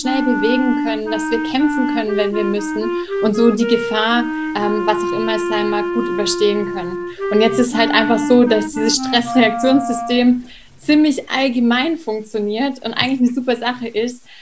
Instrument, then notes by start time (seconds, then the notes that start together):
clarinet
0.00 D4
1.02 D#4
1.55 D4
2.05 G4
2.31 F4
2.55 D#4
2.79 F4
3.07 G4
3.31 G#4
3.57 A#4
4.09 D#4
4.58 F4
7.17 G4
7.69 D4
8.42 D#4
8.72 D4
8.94 C4
9.23 A#3